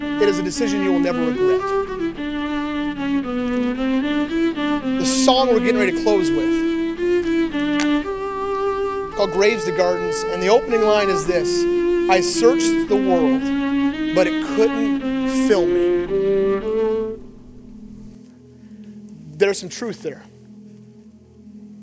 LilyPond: \new Staff \with { instrumentName = "viola" } { \time 4/4 \tempo 4 = 112 d'4 cis'4 b8 fis'8 g'8 fis'16 e'16 | d'4. cis'8 b4 c'8 d'8 | e'8 d'8 c'4 b4 e'4~ | e'4 f'8 e'8 d'4 g'4~ |
g'4 a'2. | gis'8 g'8 f'2 e'4 | c'4 cis'4 dis'4 cis'4 | c'4 f4 g4 a4 | }